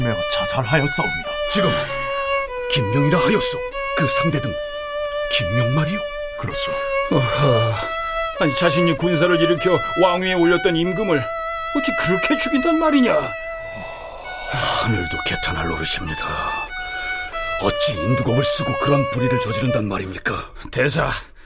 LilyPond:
\new Staff \with { instrumentName = "violin" } { \time 4/4 \tempo 4 = 97 d''4 fis''4 d''4 cis''4 | b'2 cis''4 d''4~ | d''2~ d''8 cis''4 d''8~ | d''8 e''4 cis''4 d''4 e''8~ |
e''8 fis''4 e''2~ e''8~ | e''2. fis''4~ | fis''2 a''4 fis''4 | e''8 d''8 cis''8 d''8 cis''4 b'8 cis''16 d''16 | }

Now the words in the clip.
메어 자살하였사옵니다. 지금 김명이라 하였소. 그 상대 등 김명 말이오. 그렇소. 어허, 아니 자신이 군사를 일으켜 왕위에 올렸던 임금을 어찌 그렇게 죽인단 말이냐? 하늘도 개탄할 노릇입니다. 어찌 인두겁을 쓰고 그런 불의를 저지른단 말입니까? 대사,